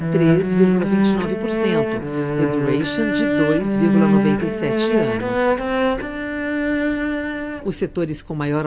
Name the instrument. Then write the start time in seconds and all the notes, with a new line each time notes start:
cello
0.00 E3
0.41 F#3
0.80 G3
1.22 A3
2.00 D3
2.82 D4
3.60 G3
4.40 A3
5.20 B3
5.58 C4
6.01 D4